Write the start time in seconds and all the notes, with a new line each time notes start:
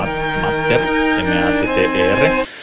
0.00 D#3 D#4 A#4 G5
0.86 D#4
1.24 D4
1.61 C4 C5 G#5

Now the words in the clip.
MATER, M-A-T-T-E-R,